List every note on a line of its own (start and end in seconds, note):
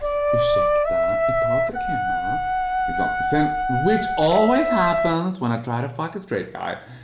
0.00 0.84 D5
0.84 1.70 E5
1.73 4.28 F#5
4.28 5.14 E5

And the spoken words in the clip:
Ursäkta, är Patrik hemma? Liksom. Sen, which always happens when I try to fuck a straight guy.